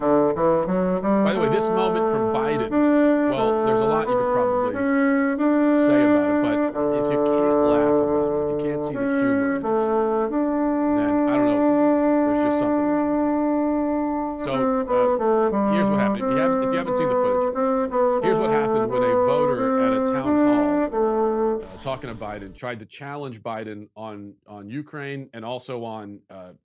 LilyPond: \new Staff \with { instrumentName = "bassoon" } { \time 4/4 \tempo 4 = 89 d8 e8 fis8 g8 a2 | d'4 a4 b4 cis'4 | d'2 d2~ | d4~ d16 cis'4 a4 d'8.~ |
d'1~ | d'4. c'8 b8 a8 g4 | c'4 b4 c'8 b8 a4 | b4 c'4 d'4 a4 | }